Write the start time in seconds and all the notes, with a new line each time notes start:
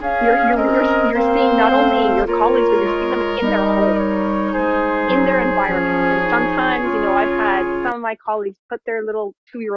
0.00 C#4 G#4 F5
0.56 C4 A#4 D#5
1.12 A#3 C4 C5 F5
1.70 A3
2.24 A#3 F4 A#4 C#5
2.82 G#3
3.40 G3 D#4 D#5
3.98 C#5
4.52 G#3 G#4 C5
5.07 F#3
5.66 F3 C#4 C#5
6.21 D#4
6.78 C#3 F4